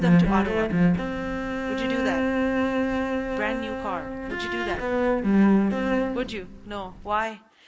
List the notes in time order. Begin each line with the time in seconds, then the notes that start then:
0.00 F3
0.26 G3
0.46 A3
0.71 F3
0.97 C4
4.30 F4
4.79 B3
5.23 G3
5.71 C4